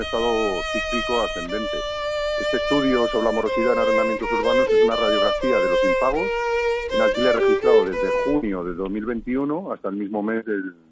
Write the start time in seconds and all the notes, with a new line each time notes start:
0.00 D#5
1.48 D5
3.45 C5
4.22 A#4
4.43 C5
4.67 A4
4.91 D5
5.40 C5
6.15 A#4
6.89 C5
7.14 D5
7.37 G4
7.62 A4
7.92 B4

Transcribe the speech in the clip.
estado cíclico ascendente. Este estudio sobre la morosidad en arrendamientos urbanos es una radiografía de los impagos en alquiler registrado desde junio de 2021 hasta el mismo mes del,